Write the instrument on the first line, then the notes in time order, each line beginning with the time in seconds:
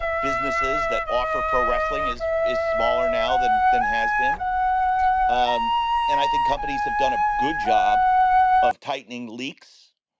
flute
0.00 E5
1.05 D#5
2.19 E5
3.27 F#5
3.80 G#5
4.37 F#5
5.45 A#5
6.56 G#5
7.65 F#5